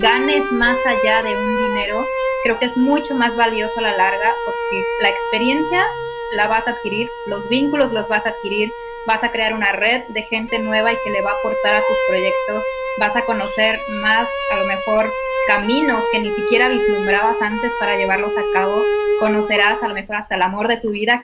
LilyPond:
\new Staff \with { instrumentName = "violin" } { \time 4/4 \tempo 4 = 96 g'4 c''4 b'4 c''4 | ais'1~ | ais'1~ | ais'1~ |
ais'8. c''2.~ c''16~ | c''2 cis''2 | c''4 ais'4 gis'2 | ais'4 gis'2. | }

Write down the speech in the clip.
ganes más allá de un dinero, creo que es mucho más valioso a la larga porque la experiencia la vas a adquirir, los vínculos los vas a adquirir, vas a crear una red de gente nueva y que le va a aportar a tus proyectos, vas a conocer más, a lo mejor, caminos que ni siquiera vislumbrabas antes para llevarlos a cabo, conocerás a lo mejor hasta el amor de tu vida,